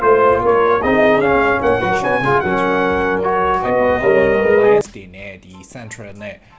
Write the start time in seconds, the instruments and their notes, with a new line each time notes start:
0.00 tuba A3, trombone F4, trumpet C5, horn C5
0.41 tuba A#3, horn A#4, trumpet C#5
0.79 tuba C4, trombone D#4, horn G#4, trumpet D#5
1.18 tuba C#4, trombone C#4, trumpet F5
1.61 tuba A#3, horn C#5, trumpet F#5
1.80 tuba F#3, trombone F#4, horn B4
1.90 horn A#4
2.02 tuba C#4, horn B4, trumpet G#5
2.20 tuba C#3, trombone F4, horn G#4
2.40 tuba F#3, trombone C#4, horn A#4, trumpet F#5
3.23 trombone F#4, trumpet C#5
3.61 tuba B3, horn B4, trumpet D#5
4.00 tuba G3, trombone A#4, horn C#5
4.38 tuba G#3, horn B4
4.62 trombone G#4